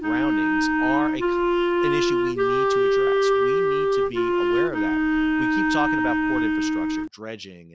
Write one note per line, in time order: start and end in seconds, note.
0.00 1.18 D#4
1.18 2.35 F4
2.35 4.11 G4
4.12 4.71 F4
4.71 7.06 D#4